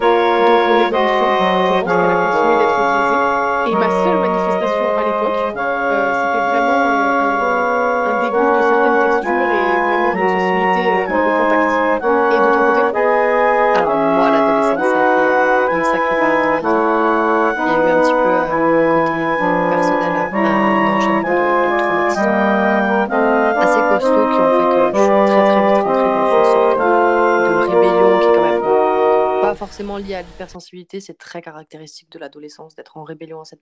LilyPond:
<<
  \new Staff \with { instrumentName = "clarinet" } { \time 4/4 \tempo 4 = 65 cis''4 dis''4 f''2 | dis''2 f''2~ | f''4 fis''4 gis''4 ais''4 | gis''4 fis''4 gis''4 e''4 |
fis''4 gis''4 fis''2 | gis''2 ais''4 gis''4 | g''4 f''4 dis''4 d''4 | dis''4 f''4 d''4 dis''4 | }
  \new Staff \with { instrumentName = "saxophone" } { \time 4/4 ais'4 c''4 cis''2~ | cis''4 c''4 cis''2~ | cis''2 b'4 ais'4 | c''4 cis''4 dis''4 cis''4 |
b'2 cis''4 b'4~ | b'2 cis''4 c''8 d''8 | dis''8. ais'16 dis''8 d''8 c''4 b'4 | c''2 ais'2 | }
  \new Staff \with { instrumentName = "saxophone" } { \time 4/4 f'4 fis'4 gis'2 | ais'4 gis'2.~ | gis'4 cis'4 f'4 fis'4 | dis'4 cis'4 gis'2 |
fis'4 e'8 dis'8 e'4 dis'4 | e'4 d'4 e'4 f'4 | ais4 c'8 d'8 dis'8 f'8 g'4~ | g'4 f'2 fis'4 | }
  \new Staff \with { instrumentName = "bassoon" } { \time 4/4 ais4 gis8 fis8 f8 dis8 cis4 | fis4 gis4 cis4 cis'4 | b4 ais4 gis4 fis4 | gis4 ais4 b4 cis'4 |
dis'4 e'4 a4 b4 | e4 f4 g4 gis4 | g4 a8 b8 c'4 g4 | c'8 ais8 a4 ais4 dis4 | }
>>